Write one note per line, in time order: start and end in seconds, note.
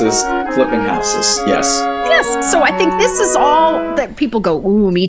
0.00 0.22 D#4
0.00 0.22 F#4
0.00 0.44 A#4
0.00 0.46 F#5
0.22 0.44 C#4
0.22 0.43 F4
0.43 0.68 C4
0.43 0.87 D#4
0.43 0.66 G#4
0.43 1.35 G#5
0.67 0.91 A#3
0.67 0.89 A#4
0.91 1.34 G#3
0.91 2.25 G#4
0.91 1.35 C5
1.34 2.01 C#4
1.34 3.13 C#5
1.34 2.24 F5
2.01 2.22 B3
2.22 2.44 A#3
2.22 2.70 C#4
2.22 2.69 F#5
2.45 2.67 G#3
2.68 3.13 F#3
2.68 3.56 F#4
2.68 3.14 A5
3.14 3.57 B3
3.14 4.03 B4
3.14 3.59 D#5
3.56 4.02 G#3
3.56 4.00 E4
3.56 4.03 E5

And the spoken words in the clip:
is flipping houses. Yes. Yes. So I think this is all that people go, Ooh, me